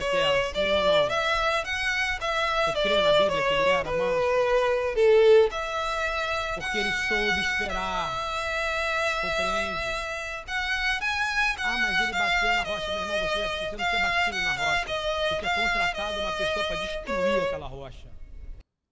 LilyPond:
\new Staff \with { instrumentName = "violin" } { \time 4/4 \tempo 4 = 109 cis''4 d''4 e''4 fis''4 | e''4 d''4 cis''4 b'4~ | b'4 a'4 e''2 | fis''2 e''2~ |
e''2. fis''4 | gis''4 fis''4 f''4 dis''4~ | dis''4 f''4 fis''8 f''8 dis''4 | f''4 dis''2 cis''4 | }